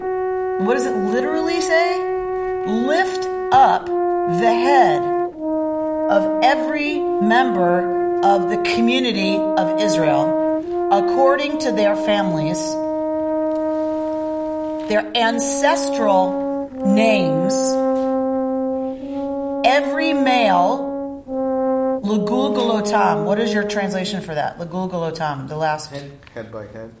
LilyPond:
\new Staff \with { instrumentName = "horn" } { \time 4/4 \tempo 4 = 79 fis'1~ | fis'4 f'2 dis'4~ | dis'4 f'2. | dis'2 f'4 dis'4~ |
dis'1 | cis'2 c'2~ | c'4 cis'2. | c'4 gis2. | }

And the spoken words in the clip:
what does it literally say? Lift up the head of every member of the community of Israel according to their families, their ancestral names, every male, Lagulgalotam. What is your translation for that? Lagulgalotam, the last Head, head by head.